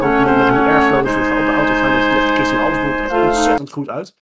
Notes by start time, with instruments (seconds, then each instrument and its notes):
0.00 bassoon A3, clarinet C#4, oboe C#5, flute F#5
0.26 oboe C5
0.54 oboe C#5
1.02 bassoon G#3, clarinet D#4, oboe C5, flute G#5
3.09 bassoon A3, clarinet F4, flute F5
3.32 clarinet D#4